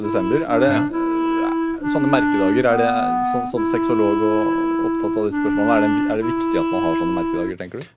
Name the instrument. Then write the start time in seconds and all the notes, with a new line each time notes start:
clarinet
0.00 E4
0.46 D4
0.90 E4
1.79 D4
2.65 B3
3.53 E4
5.28 D4
6.19 E4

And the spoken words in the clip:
desember. Er det Ja. Sånne merkedager? Er det som, som sexolog og opptatt av disse spørsmålene, er det, er det viktig at man har sånne merkedager, tenker du?